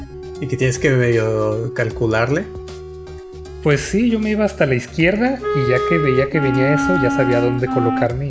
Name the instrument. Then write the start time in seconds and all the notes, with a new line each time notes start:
clarinet
0.00 F#4
5.40 G#4
6.31 C#4
7.62 C4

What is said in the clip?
y que tienes que medio calcularle. Pues sí, yo me iba hasta la izquierda y ya que veía que venía eso, ya sabía dónde colocarme